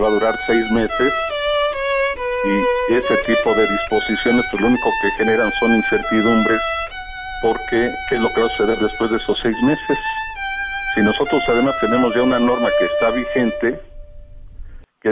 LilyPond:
\new Staff \with { instrumentName = "violin" } { \time 4/4 \tempo 4 = 139 fis''2 e''4 d''4 | cis''4 b'2 cis''8 d''8 | e''4 fis''4. g''8 a''4 | g''2 e''2 |
fis''1~ | fis''2 a''2 | g''2 f''4 e''4 | d''1 | }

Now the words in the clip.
va a durar seis meses y ese tipo de disposiciones pues lo único que generan son incertidumbres porque qué es lo que va a suceder después de esos seis meses. Si nosotros además tenemos ya una norma que está vigente, que